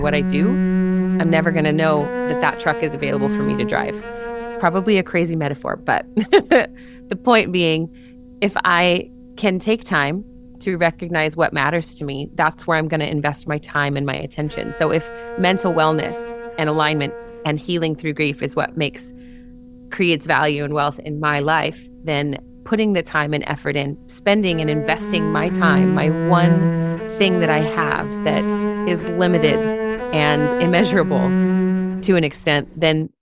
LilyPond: \new Staff \with { instrumentName = "cello" } { \time 4/4 \tempo 4 = 60 fis2 b8 ais8 gis4 | ais4 b2.~ | b1~ | b2~ b8 ais4.~ |
ais4. b2~ b8~ | b1~ | b8 a8 gis8 fis8 e4 a4 | gis4 a4 b4 fis4 | }